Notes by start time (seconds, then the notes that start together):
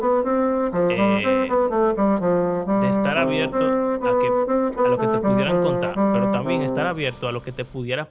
0.00 B3
0.23 C4
0.72 F3
0.96 G3
1.23 C4
1.48 B3
1.69 A3
1.96 G3
2.19 F3
2.65 G3
3.13 C3
3.51 C4
3.99 B3
4.46 C4
4.76 B3
4.96 A3
5.22 G3
5.45 F3
5.94 G3
6.42 C3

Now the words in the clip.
eh, de estar abierto a que a lo que te pudieran contar, pero también estar abierto a lo que te pudiera